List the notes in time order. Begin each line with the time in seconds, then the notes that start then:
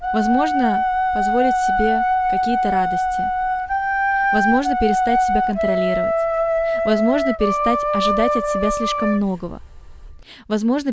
0.00 F#5
3.68 G5
4.61 F#5
5.54 E5
7.38 D5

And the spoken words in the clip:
Возможно, позволить себе какие-то радости– Возможно, перестать себя контролировать. Возможно, перестать ожидать от себя слишком многого. Возможно,